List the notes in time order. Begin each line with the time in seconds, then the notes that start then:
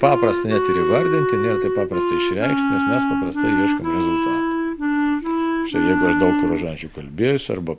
0.00 F4
0.47 F#4
1.89 F4
2.37 C#4
3.32 D4
3.81 E4
4.76 D4
5.21 E4
5.69 D4